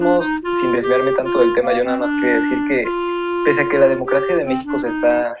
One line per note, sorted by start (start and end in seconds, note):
0.00 0.18 D4
0.18 0.38 D#4
0.42 0.80 F4
0.80 1.20 G4
1.22 1.60 F4
1.60 1.80 A#3
1.82 1.99 C4
1.99 2.79 D4
2.82 4.02 F4
4.04 4.41 G4
4.41 4.62 C4
4.64 4.83 D4
4.83 5.23 D#4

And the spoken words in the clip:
modos, sin desviarme tanto del tema, yo nada más quería decir que pese a que la democracia de México se está,